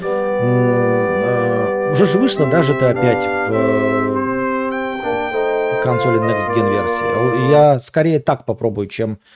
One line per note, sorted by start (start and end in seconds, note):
0.00 2.35 G3
0.00 2.34 B3
0.00 5.29 G4
0.00 2.35 D5
2.34 2.93 C4
2.34 2.94 C4
2.34 2.94 E5
2.93 3.54 B3
2.93 3.51 D4
2.93 3.52 F5
3.51 4.98 C4
3.51 5.02 C4
3.51 4.11 E5
4.14 4.70 C5
4.70 5.88 G5
5.02 5.30 A#3
5.02 5.32 D4
5.29 6.45 A3
5.29 5.88 D#4
5.29 6.47 C5
5.88 7.63 F4
5.88 6.20 F5
6.21 6.49 D#5
6.45 7.63 A#3
6.45 7.38 A#4
6.45 7.63 D5
7.38 7.63 A4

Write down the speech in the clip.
Э, Уже же вышло даже ты опять в консоли Next Gen версии. Я скорее так попробую, чем